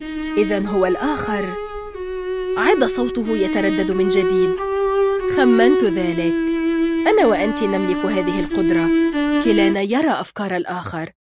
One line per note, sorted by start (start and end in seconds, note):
0.00 0.64 D#4
0.64 1.94 G#4
1.94 3.24 F#4
3.25 3.90 D#4
3.91 4.56 F#4
4.57 5.19 G4
5.19 5.84 F#4
5.86 7.17 E4
7.18 8.48 D4
8.50 9.12 E4
9.12 9.43 D4
9.43 9.74 E4